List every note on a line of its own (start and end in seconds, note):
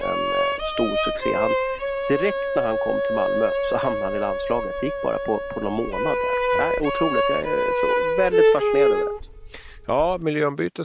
0.00 0.59 C#5
0.59 1.18 D#5
1.20 1.78 C5
1.78 5.91 C#5
5.91 6.80 B4
6.83 7.43 C#5
7.44 8.30 B4
8.30 8.58 A4
8.58 9.18 G#4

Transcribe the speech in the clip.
en eh, stor succé. Han, direkt när han kom till Malmö så hamnade han i landslaget. Det gick bara på, på någon månad där. Nej, otroligt, jag är så väldigt fascinerad över det. Ja, miljöombyte